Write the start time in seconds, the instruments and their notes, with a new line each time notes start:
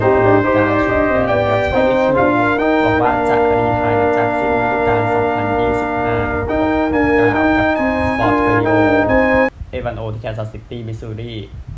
0.00 tuba C4, trombone D#4, horn G4, trumpet C5
0.24 tuba D4
0.43 tuba D#4, trombone G4, horn C5
0.66 horn D5
0.88 tuba D4, horn D#5
1.08 tuba C4
1.26 tuba B3, horn D5, trumpet G5
1.71 tuba C4, trombone D#4, horn C5
2.14 tuba D4, trombone F4, trumpet F5
2.38 horn A#4
2.57 tuba D#4, trombone D#4, trumpet G5
3.01 tuba A#3, trombone D4, trumpet F5
6.48 trombone D#4, tuba D#4, trumpet G5
6.90 trombone A#3, tuba D4, trumpet G#5
7.32 trombone D#4, tuba D#4, trumpet G5
7.75 tuba C4, horn C5, trumpet G#5
8.20 tuba D4, trombone F4, horn A#4
8.63 tuba D#4, trombone D#4, trumpet G5
8.84 tuba D4
9.07 tuba C4, horn C5, trumpet G#5